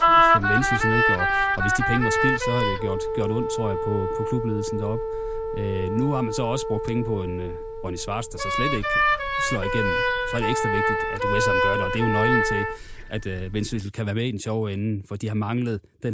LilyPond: \new Staff \with { instrumentName = "oboe" } { \time 4/4 \tempo 4 = 150 e'4 fis'8 g'8 a'4 g'4 | fis'8 g'8 a'4 b'4 a'4~ | a'1~ | a'1~ |
a'1~ | a'4 cis''4 d''4 cis''4 | b'2 a'2 | b'2 a'2 | }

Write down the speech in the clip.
som Vendsyssel, ikke? Og, og hvis de penge var spildt, så har det gjort, gjort ondt, tror jeg, på, på klubledelsen deroppe. Øh, nu har man så også brugt penge på en Ronny Svars, der så slet ikke slår igennem, så er det ekstra vigtigt, at West Ham gør det, og det er jo nøglen til, at øh, Vendsyssel kan være med i den sjove ende, for de har manglet den